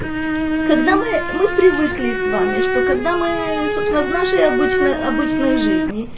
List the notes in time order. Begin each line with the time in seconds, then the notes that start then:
0.02 D#4
0.98 F4
1.98 F#4
2.95 G#4
3.94 F#4
4.89 D#4